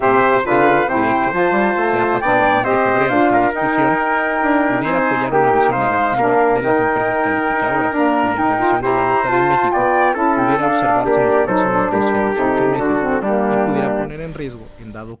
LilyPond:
<<
  \new Staff \with { instrumentName = "flute" } { \time 4/4 \tempo 4 = 136 e''4 f''4 g''4 a''4~ | a''4 g''4 dis''4 f''4 | g''2. gis''4 | g''4 f''2 g''4~ |
g''2 ais''4 g''4 | ais''4 a''4 g''4 a''8 g''8 | f''4 d''4 c''4 ais'4 | a'2 g'2 | }
  \new Staff \with { instrumentName = "trumpet" } { \time 4/4 c''4 b'4 c''2~ | c''4 d''4 c''4. ais'8~ | ais'2. c''4 | g'4 c''4 ais'2~ |
ais'1 | c''2 d''4 a'4~ | a'4 g'4 a'4 g'4~ | g'4 fis'4 d'2 | }
  \new Staff \with { instrumentName = "saxophone" } { \time 4/4 g'4 f'4 e'4 f'4~ | f'4 d'4 g'4 f'4 | dis'1~ | dis'2 d'4 dis'4~ |
dis'2 ais4 dis'8 f'8 | g'4 f'2 e'4 | d'2 dis'8 d'4. | dis'4 d'8 c'8 ais2 | }
  \new Staff \with { instrumentName = "bassoon" } { \time 4/4 c4 d4 c4 f8 g8 | a4 b4 c'4 d'4 | dis'2 d'4 c'4 | ais4 gis4 ais4 dis4~ |
dis4 dis'4 d'4 dis'4 | e'4 f'4 b4 cis'4 | d'4 ais4 fis4 g4 | c4 d4 g2 | }
>>